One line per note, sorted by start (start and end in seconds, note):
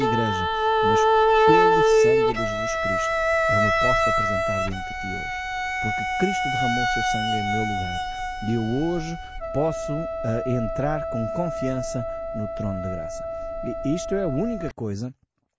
0.00 2.34 A4
2.35 4.71 E5
4.71 9.40 F#5
9.40 14.69 E5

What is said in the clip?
igreja, mas pelo sangue de Jesus Cristo. Eu me posso apresentar diante de Ti hoje. Porque Cristo derramou seu sangue em meu lugar. E eu hoje posso uh, entrar com confiança no trono de graça. E isto é a única coisa